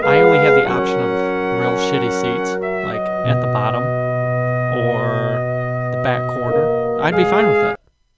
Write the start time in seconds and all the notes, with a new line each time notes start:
0.00 G#3 B3 G#4 F5
0.65 F#3 C#4 A#4 F#5
2.58 F#4 E5
2.91 B4 D#5
3.24 B2
6.49 A#3
7.09 G#3 G#4 F5